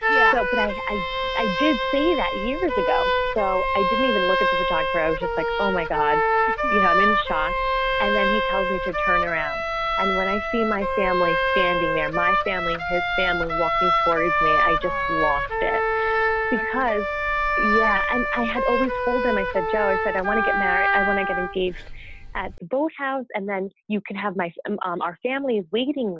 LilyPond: \new Staff \with { instrumentName = "oboe" } { \time 4/4 \tempo 4 = 89 a'8 b'8 c''2. | b'4 c''2~ c''8. ais'16~ | ais'8. a'4 d''4 c''4~ c''16~ | c''4~ c''16 d''8 e''2~ e''16 |
c''2 d''8 e''8 f''4 | e''4 d''4 cis''4 a'4~ | a'4 d''2~ d''8 c''8 | b'4 a'4 g'2 | }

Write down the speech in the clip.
Yeah. So, but I, I, I did say that years ago. So I didn't even look at the photographer. I was just like, oh my God, you know, I'm in shock. And then he tells me to turn around. And when I see my family standing there, my family, his family walking towards me, I just oh. lost it. Because, yeah, and I had always told him, I said, Joe, I said, I want to get married, I want to get engaged at the boathouse, and then you can have my, um, um, our family is waiting